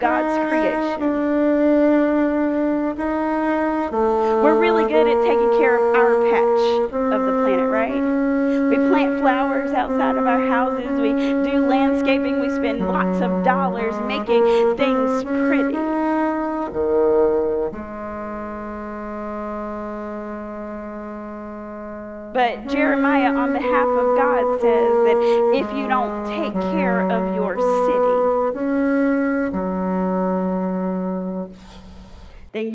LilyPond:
\new Staff \with { instrumentName = "bassoon" } { \time 4/4 \tempo 4 = 61 dis'4 d'2 dis'4 | a4 ais2 c'4 | cis'2 c'4 cis'4~ | cis'4 fis4 gis8 ais8 c'8 cis'8 |
dis'4 dis4 gis2~ | gis2. cis'4 | b4 ais4 gis4 fis4 | b4 cis'4 fis2 | }